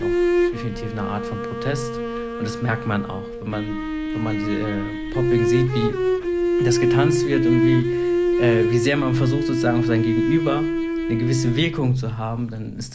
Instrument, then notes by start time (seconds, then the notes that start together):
viola
0.00 F4
0.52 A#3
3.51 D#4
5.13 F4
5.69 G#4
5.93 F#4
6.23 F4
7.30 E4
7.82 F4
8.93 E4